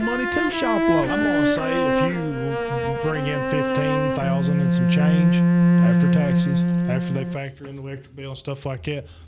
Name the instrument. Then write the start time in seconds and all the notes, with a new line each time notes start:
cello
0.00 F4
0.51 E4
1.06 D4
1.58 C4
2.11 A#3
3.14 C4
4.20 F3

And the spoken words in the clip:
money to shop local. I'm gonna say if you bring in fifteen thousand and some change after taxes, after they factor in the electric bill and stuff like that,